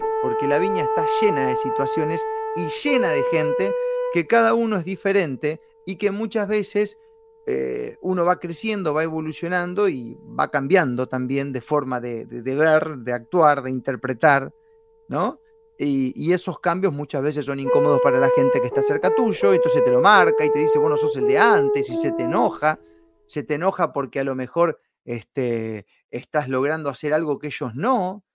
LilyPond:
\new Staff \with { instrumentName = "horn" } { \time 4/4 \tempo 4 = 85 a'1 | b'2 a'2~ | a'1~ | a'1~ |
a'1~ | a'1~ | a'4 b'4. gis'8 a'8 b'8~ | b'8 a'4. gis'4 e'4 | }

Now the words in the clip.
porque la viña está llena de situaciones y llena de gente que cada uno es diferente y que muchas veces eh, uno va creciendo, va evolucionando y va cambiando también de forma de, ver, de actuar, de interpretar, ¿no? Y, y, esos cambios muchas veces son incómodos para la gente que está cerca tuyo, entonces te lo marca y te dice, bueno, sos el de antes y se te enoja, se te enoja porque a lo mejor este, estás logrando hacer algo que ellos no